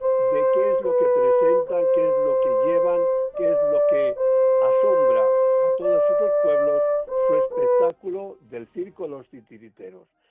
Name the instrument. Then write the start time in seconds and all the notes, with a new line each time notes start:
horn
0.00 C5
0.82 B4
1.67 C5
3.34 D5
4.16 C5
5.81 D5
7.07 C5
7.50 B4